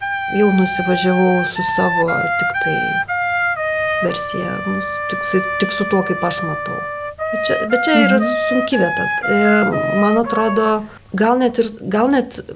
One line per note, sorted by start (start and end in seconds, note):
0.00 1.54 G5
1.54 2.06 A5
2.07 2.53 F5
2.53 3.04 G5
3.07 3.56 F5
3.56 4.07 D#5
4.08 7.16 D5
7.18 7.69 D#5
7.69 8.19 F5
8.19 8.70 D#5
8.71 9.22 G#5
9.22 9.71 F5
9.71 10.23 D#5
10.24 10.76 C#5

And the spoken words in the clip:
jau nusivažiavau su savo tik tai versija, nu, tik, tik su tuo, kaip aš matau. Bet čia, bet čia yra mhm. sunki vieta. E, man atrodo, gal net, ir, gal net